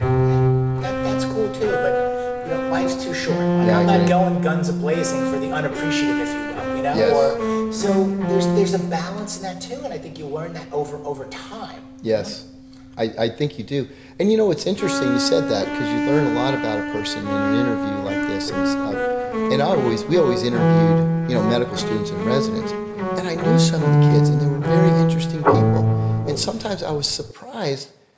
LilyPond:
\new Staff \with { instrumentName = "double bass" } { \time 4/4 \tempo 4 = 73 c4 c'4 b4 c'4 | f2 c'4 d'4 | c'8 ais8 a8 g8 f4 c'4~ | c'1~ |
c'2 cis'4 d'4~ | d'4 cis'4 d'8 cis'8 b8 a8 | gis8 fis8 e4 fis8 gis8 a8 gis8 | fis8 e8 d4 e4 a,4 | }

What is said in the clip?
hey, that that's cool too. But you know, life's too short. Like Yeah, I'm not going guns a blazing for the unappreciative, if you will. You know, Yes. or so there's there's a balance in that too, and I think you learn that over over time. Yes, I, I think you do. And you know, it's interesting you said that because you learn a lot about a person in an interview like this and stuff. And I always, we always interviewed, you know, medical students and residents. And I knew some of the kids, and they were very interesting people. And sometimes I was surprised